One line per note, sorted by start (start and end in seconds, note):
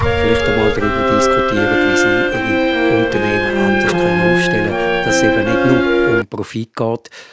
0.00 0.77 A#3
0.00 0.38 A#4
0.00 0.77 C#5
0.00 0.79 F5
0.38 0.77 G#4
0.77 1.56 C4
0.77 1.53 G4
0.77 4.67 C5
0.77 1.55 E5
1.53 2.34 D4
1.53 2.31 F4
1.53 2.31 F5
2.31 2.72 C4
2.31 3.10 E4
2.31 3.09 G5
2.72 3.11 A#3
3.10 3.48 G#3
3.10 5.05 F4
3.10 3.52 G#5
3.48 3.87 G3
3.55 3.93 G5
3.90 4.68 F3
3.90 4.71 G#5
4.68 5.06 A#3
4.68 5.05 C#5
4.68 5.45 G5
5.05 5.43 C4
5.05 5.45 E4
5.05 5.83 C5
5.43 6.21 C#4
5.43 6.22 F4
5.43 6.22 F5
5.85 6.22 A#4